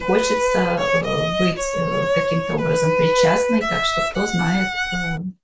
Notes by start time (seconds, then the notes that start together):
0.00 B4
0.77 C#5
1.04 D#5
1.55 C#5
2.58 B4
3.61 E5
4.14 F#5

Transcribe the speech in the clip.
хочется э, быть э, каким-то образом причастной, так что кто знает,